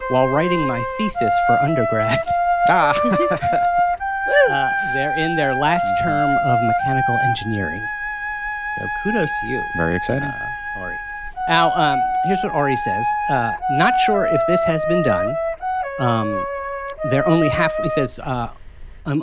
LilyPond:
\new Staff \with { instrumentName = "flute" } { \time 4/4 \tempo 4 = 106 c''2 f''4 e''4 | f''4 d''4 f''4 g''4~ | g''2 f''2 | g''4 gis''2.~ |
gis''1 | fis''2 gis''2 | fis''4 e''4 dis''4 e''8 fis''8 | cis''2 dis''2 | }